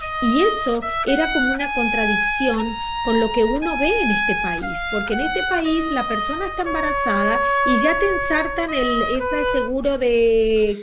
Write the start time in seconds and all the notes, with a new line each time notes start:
0.00 D#5
0.81 E5
1.07 F#5
1.58 G#5
2.57 A#5
3.61 G#5
4.62 F5
5.11 F#5
5.64 D#5
6.64 C#5
8.67 D#5
9.19 B4